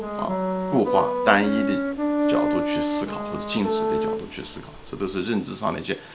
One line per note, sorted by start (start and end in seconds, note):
0.00 0.27 G#3
0.27 0.82 F#3
0.83 1.38 B3
1.40 1.95 C#4
1.96 3.05 D4
3.05 3.61 G#3
3.62 4.17 A3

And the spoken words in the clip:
啊、固化、单一的。角度去思考，或者静止的角度去思考，这都是认知上的一些